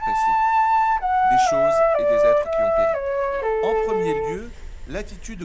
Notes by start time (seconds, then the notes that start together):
0.00 A5
0.99 F#5
1.46 E5
1.94 D5
2.44 E5
2.93 C#5
3.42 A4